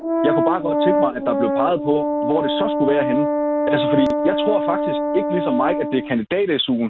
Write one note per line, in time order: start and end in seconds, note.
0.00 0.57 E4
0.57 1.14 D4
1.15 1.71 C#4
1.73 6.24 D4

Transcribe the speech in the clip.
Jeg kunne bare godt tænke mig, at der blev peget på, hvor det så skulle være henne. Altså, fordi jeg tror faktisk ikke ligesom Mike, at det er kandidat